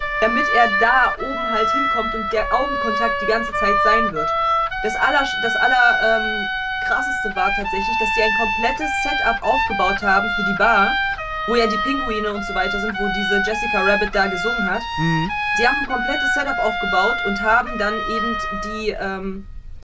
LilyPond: \new Staff \with { instrumentName = "oboe" } { \time 4/4 \tempo 4 = 102 d''2 e''2 | cis''2 d''4 e''4 | fis''1~ | fis''8 g''8 a''2 g''4 |
a''8 g''8 f''4 g''4 dis''4~ | dis''4 f''4 fis''4 gis''4 | f''4 ais''4 gis''4 fis''4 | f''2 dis''2 | }